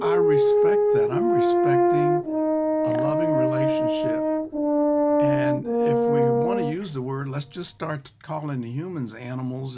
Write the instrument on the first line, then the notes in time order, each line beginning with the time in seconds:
horn
0.00 G#4
1.11 F4
2.23 D#4
4.52 D4
5.63 A#3